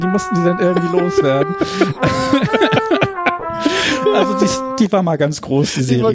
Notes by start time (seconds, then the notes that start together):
0.00 F#4
0.96 G4
1.98 C4
2.45 A4
2.91 G4
3.15 F4
3.41 E4
3.87 C4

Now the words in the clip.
Die mussten sie dann irgendwie loswerden. also die, die war mal ganz groß, die Ich wollte Serie.